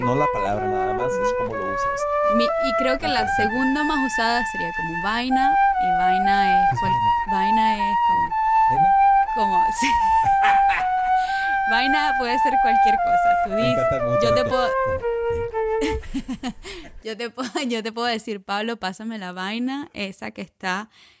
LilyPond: \new Staff \with { instrumentName = "flute" } { \time 4/4 \tempo 4 = 120 b'4 fis'4 b'4 cis''4 | d''4 e''4 fis''8 g''8 a''4~ | a''2~ a''8 g''4 fis''8~ | fis''8 g''4 ais''4 a''4 ais''8~ |
ais''8 a''4 g''4 a''4 ais''8 | a''8 g''4 fis''4 g''4.~ | g''8 a''8 g''4 f''4 e''4 | d''4 c''4 ais'4 a'4 | }